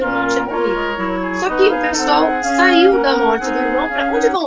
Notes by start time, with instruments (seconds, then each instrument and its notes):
0.00 bassoon A#2, clarinet C#4, oboe F4, flute A#4
0.46 bassoon A#3, clarinet F4, oboe A#4, flute C#5
0.74 bassoon G#3
0.95 bassoon F#3, clarinet E4
1.22 oboe G#4
1.46 bassoon B3, clarinet D#4, oboe F#4, flute D#5
1.69 oboe G#4, flute F5
1.92 bassoon C4, oboe A4, flute F#5
2.18 oboe G#4
2.41 clarinet C#4, bassoon C#4, flute F5
2.91 bassoon A#3, oboe A#4, flute F#5
3.39 bassoon C4, clarinet D#4, oboe G#4
3.88 bassoon C#4, clarinet C#4, flute F5
4.10 clarinet D#4, flute F#5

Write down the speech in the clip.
o irmão tinha morrido. Só que o pessoal saiu da morte do irmão para onde vão